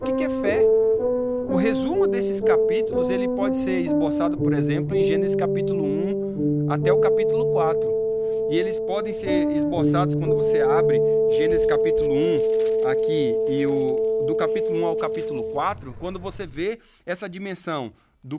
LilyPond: \new Staff \with { instrumentName = "tuba" } { \time 4/4 \tempo 4 = 123 c'4 a4 b4 c'4 | g4 a4 b4 c'4 | d'4 d4 g2~ | g4 d4 a2~ |
a2. d'4 | d4 a2.~ | a1~ | a1 | }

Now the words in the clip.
que, que é fé. O resumo desses capítulos ele pode ser esboçado, por exemplo, em Gênesis capítulo 1 até o capítulo 4. E eles podem ser esboçados quando você abre Gênesis capítulo 1 aqui e o do capítulo 1 ao capítulo 4, quando você vê essa dimensão do